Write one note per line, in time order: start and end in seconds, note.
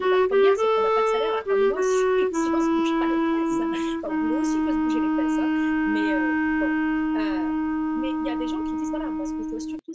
0.00 0.29 F#4
0.29 0.56 G4
0.56 1.42 A4
1.45 1.73 G4
1.73 2.30 F#4
2.30 4.03 E4
4.05 9.79 D#4